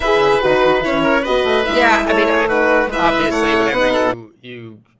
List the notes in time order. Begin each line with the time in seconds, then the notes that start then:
0.00 E4 G#4 B4 E5
0.40 D#4 F#4 B4
0.80 C#4 E4 C#5
1.03 A#4
1.21 B3 F#4 B4 D#5
1.43 A3
1.63 G#3 E4 E5
2.04 A3 A4 C#5
2.27 G#4
2.47 D#4 F#4 B4
2.86 G#3 E4 B4
2.92 E5
3.30 A3 C#5 F#5
3.71 B3 D#4 B4
3.92 A4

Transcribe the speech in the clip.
uh, the past week or so? Yeah, I mean, I, obviously, whenever you you